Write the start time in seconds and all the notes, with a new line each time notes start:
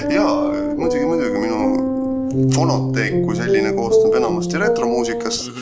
0.00 D4
0.80 B3
1.58 C4
2.31 C3
3.10 F3
3.45 G3
3.88 A3
4.27 F3
4.62 A#3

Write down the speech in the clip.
ja, muidugi, muidugi minu fonoteek kui selline koosneb enamasti retromuusikast mm.